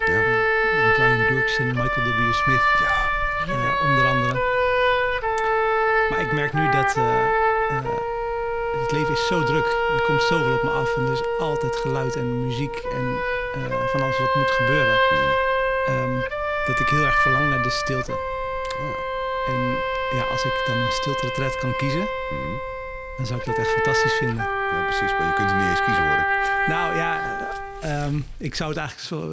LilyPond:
\new Staff \with { instrumentName = "oboe" } { \time 4/4 \tempo 4 = 69 a'2 d''2 | cis''4 b'4 a'4. g'8 | a'4 ais'2.~ | ais'2~ ais'8. b'4 c''16~ |
c''2~ c''8. d''4~ d''16~ | d''8. c''2.~ c''16~ | c''2. a'4 | g'1 | }